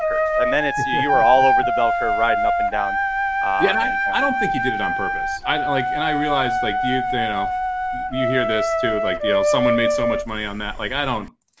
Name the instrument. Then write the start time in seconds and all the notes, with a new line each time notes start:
flute
0.00 D#5
0.57 G#5
1.08 G5
1.62 F5
2.71 G5
5.41 F#5
8.11 E5
9.19 D5